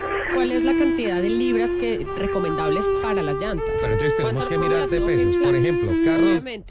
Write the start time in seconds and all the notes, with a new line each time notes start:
0.00 G4
0.28 F4
0.50 E4
1.03 F4
2.05 G4
3.57 A4
4.37 G4
4.88 F4
5.88 E4